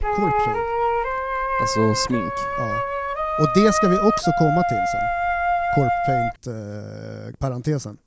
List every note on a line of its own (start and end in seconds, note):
0.02 0.54 G#4
0.54 1.03 A#4
1.03 2.09 C5
2.11 3.15 C#5
3.15 4.20 D#5
4.22 6.33 F5